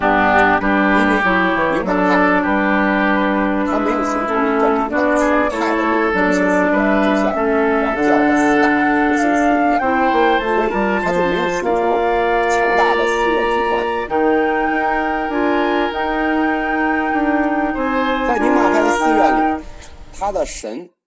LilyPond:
<<
  \new Staff \with { instrumentName = "flute" } { \time 4/4 \tempo 4 = 98 g'4 b'4 cis''4 d''4 | b'2. a'4 | d''4 cis''4 d''4 e''4~ | e''4 fis''2 f''4 |
g''4 a''2 f''4~ | f''4 ais''2 g''4~ | g''4 gis''4 g''2~ | g''4 gis''4.~ gis''16 f''16 g''4 | }
  \new Staff \with { instrumentName = "oboe" } { \time 4/4 d'4 g'2 a'4 | g'2 e'2 | fis'8 gis'8 a'2 b'4 | a'1 |
c''4. ais'8 c''4 d''4~ | d''2. ais'4~ | ais'1~ | ais'4 c''4 ais'2 | }
  \new Staff \with { instrumentName = "clarinet" } { \time 4/4 b4 d'4 e'4 d'4~ | d'2. cis'4 | d'4 e'4 d'2 | cis'4 d'2. |
e'4 f'2.~ | f'2. dis'4~ | dis'4 f'4 dis'2~ | dis'2 f'4 dis'4 | }
  \new Staff \with { instrumentName = "bassoon" } { \time 4/4 g,4 g4 fis8 e8 fis4 | g2 gis4 a4 | b4 a4 fis4 g4 | a4 d2 d'4 |
c'8 ais8 a8 g8 f4 ais4~ | ais2. dis4 | dis'4 d'4 dis'2 | d'4 c'4 d'4 dis'4 | }
>>